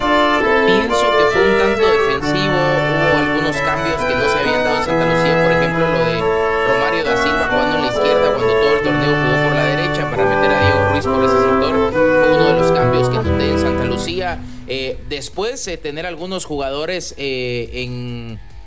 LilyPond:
<<
  \new Staff \with { instrumentName = "violin" } { \time 4/4 \tempo 4 = 136 d''4 a'4 d''4 e''4~ | e''4 d''2. | e''8 fis''8 g''4 fis''4 e''4~ | e''4 b'4 cis''2 |
e''4 d''2 cis''4 | d''2. b'4~ | b'4 g'4. a'8 b'4 | a'8 g'8 fis'4 e'2 | }
  \new Staff \with { instrumentName = "oboe" } { \time 4/4 a'2 d''2 | cis''4 a'2.~ | a'4 b'4. a'8 gis'4~ | gis'2 a'2 |
fis'2 e'4 a'4~ | a'2. g'4~ | g'4 e'2 fis'4~ | fis'8 e'4 dis'8 b2 | }
  \new Staff \with { instrumentName = "trombone" } { \time 4/4 f'4 e'4 f'4 ais'4 | a'8 g'8 fis'2. | e'2 dis'4 b4~ | b4 e'2. |
cis'4 d'4 b4 e'4 | fis'2. d'4~ | d'4 c'2 b4~ | b4.~ b16 a16 g2 | }
  \new Staff \with { instrumentName = "tuba" } { \time 4/4 d'4 c'4 ais8 a8 g4 | a4 d2 d'4 | cis'4 b8 a8 b4 e4~ | e2 a2 |
ais4 b4 gis4 a4 | d2. g4 | g,4 c'8 b8 c'4 dis4 | e4 b,4 e,2 | }
>>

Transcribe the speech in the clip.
pienso que fue un tanto defensivo. Hubo algunos cambios que no se habían dado en Santa Lucía. Por ejemplo, lo de Romario da Silva jugando en la izquierda cuando todo el torneo jugó por la derecha para meter a Diego Ruiz por ese sector. Fue uno de los cambios que noté en Santa Lucía. Eh, después, de tener algunos jugadores eh, en